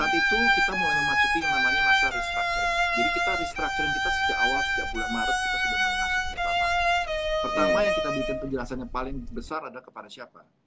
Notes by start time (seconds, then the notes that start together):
0.00 G5
0.71 G#5
1.41 G5
2.10 F5
3.55 G5
4.94 F#5
6.37 F5
7.06 D#5